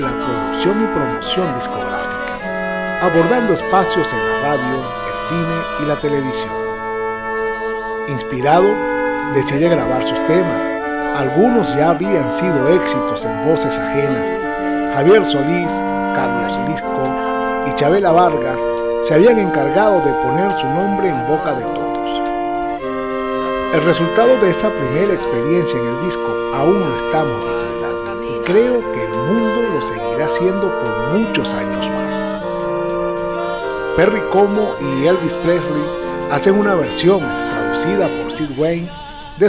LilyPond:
<<
  \new Staff \with { instrumentName = "flute" } { \time 4/4 \tempo 4 = 50 a'4 b'4 e''4 cis''4 | d''4 cis''2 b'4 | e''4 fis''4 e''8 d''8 e''4 | f''2. d''4 |
g''2 f''4 dis''4~ | dis''4 d''2. | c''4 d''4 dis''4 d''4 | c''2. ais'4 | }
  \new Staff \with { instrumentName = "oboe" } { \time 4/4 e'4. fis'8 gis'4 a'4 | b'4 a'2 gis'4 | a'2 gis'4 a'4~ | a'4 ais'4 c''4 ais'4~ |
ais'2. c''4~ | c''4 ais'2. | c''4 ais'4. a'8 ais'4~ | ais'2 a'4 f'4 | }
  \new Staff \with { instrumentName = "clarinet" } { \time 4/4 cis'4 b4 e'2~ | e'2. d'4 | e'4 d'8 cis'8 d'4 cis'4 | d'2 c'4 f'4 |
dis'2 f'4 g'4 | f'1~ | f'2 dis'4 f'4 | g'4 f'4. dis'8 d'4 | }
  \new Staff \with { instrumentName = "bassoon" } { \time 4/4 a4 gis4 fis8 e8 a4 | gis4 a2 b4 | cis'4 d'4 b4 a4 | d'4 g4 a4 ais4 |
dis4 dis'4 d'4 c'4 | a4 ais2. | a4 ais8 a8 g4 f4 | dis4 f4 f,4 ais,4 | }
>>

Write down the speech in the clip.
la producción y promoción discográfica, abordando espacios en la radio, el cine y la televisión. Inspirado, decide grabar sus temas. Algunos ya habían sido éxitos en voces ajenas. Javier Solís, Carlos Lisco y Chabela Vargas se habían encargado de poner su nombre en boca de todos. El resultado de esa primera experiencia en el disco aún lo estamos disfrutando y creo que el mundo lo seguirá haciendo por muchos años más. Perry Como y Elvis Presley hacen una versión traducida por Sid Wayne de